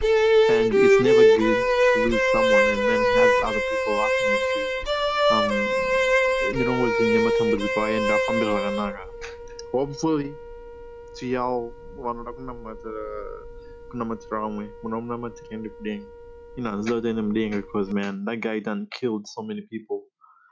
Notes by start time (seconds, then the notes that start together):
0.01 A4
0.71 G4
1.04 A4
1.40 B4
2.11 C5
2.75 B4
3.45 C5
4.86 D5
5.49 C5
6.53 A#4
7.59 C5
8.95 A#4